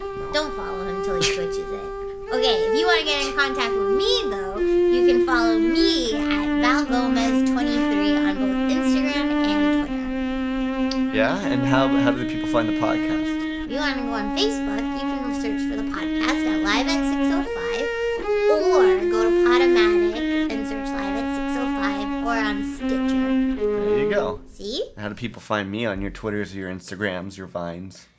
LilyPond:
\new Staff \with { instrumentName = "viola" } { \time 4/4 \tempo 4 = 79 g'2. a'4 | g'2 f'4 e'4 | d'4 c'4 d'4 c'4 | d'4 c'2 cis'4 |
dis'2 cis'2~ | cis'4 dis'4 cis'4 ais'4 | gis'8 fis'8 f'4. dis'8 cis'4~ | cis'2 c'4 gis4 | }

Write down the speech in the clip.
No. Don't follow him till he switches it. Okay, if you want to get in contact with me though, you can follow me at Val Gomez 23 on both Instagram and Twitter. Yeah, and how how do the people find the podcast? If you want to go on Facebook, you can search for the podcast at Live at 605 or go to Podomatic and search Live at 605 or on Stitcher. There you go. See? How do people find me on your Twitters, or your Instagrams, your Vines?